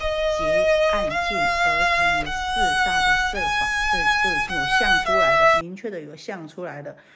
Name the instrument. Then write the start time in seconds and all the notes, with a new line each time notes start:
violin
0.00 D#5
1.10 F5
2.25 F#5
3.34 G#5
4.49 F#5
5.05 E5